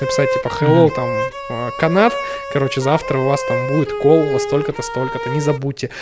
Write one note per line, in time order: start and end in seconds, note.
0.00 0.43 C5
0.44 0.86 A#4
0.88 1.31 C5
1.31 2.80 C#5
2.80 3.01 A#4
3.01 3.85 C5
3.85 4.70 G#4
4.74 5.58 A#4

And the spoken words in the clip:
написать типа hello, mm-hmm. там канат, короче, завтра у вас там будет кол во столько-то, столько-то, не забудьте.